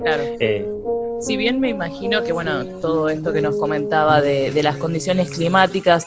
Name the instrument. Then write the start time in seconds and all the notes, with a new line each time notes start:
tuba
0.00 A#3
0.39 G#3
0.84 A#3
1.25 C4
1.63 C#4
2.02 A#3
2.43 F#3
2.83 D#3
3.25 G#3
4.08 C#3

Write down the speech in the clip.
claro. Eh, si bien me imagino que, bueno, todo esto que nos comentaba de, las condiciones climáticas,